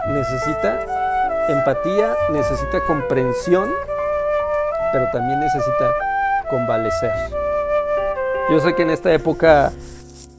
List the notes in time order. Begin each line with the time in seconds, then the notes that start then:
0.00 E5
0.86 F#5
1.28 E5
1.72 D5
2.57 C#5
2.99 B4
3.42 C#5
3.87 D5
4.71 E5
5.16 F#5
5.58 D5
5.99 G5
6.43 E5
7.31 D5
8.15 C5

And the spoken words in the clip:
Necesita empatía, necesita comprensión, pero también necesita convalecer. Yo sé que en esta época